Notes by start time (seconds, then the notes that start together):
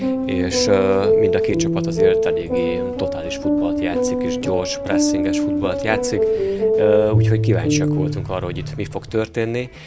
0.00 C4
0.51 B3
1.01 A3
1.51 E3
1.95 A3
2.49 B3
2.96 C#4
3.42 D4
3.92 B3
4.43 C#4
4.88 D4
5.63 C#4
5.90 B3
6.15 A3
6.37 G3
6.58 A3
7.11 A2
7.62 D3